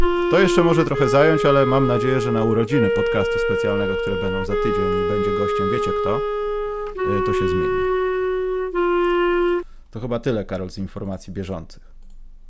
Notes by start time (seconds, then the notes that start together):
0.00 F4
0.90 G#4
2.69 A#4
4.48 G#4
6.95 F#4
8.72 F4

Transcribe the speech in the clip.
to jeszcze może trochę zająć, ale mam nadzieję, że na urodziny podcastu specjalnego, które będą za tydzień i będzie gościem, wiecie kto, y, to się zmieni. To chyba tyle, Karol, z informacji bieżących.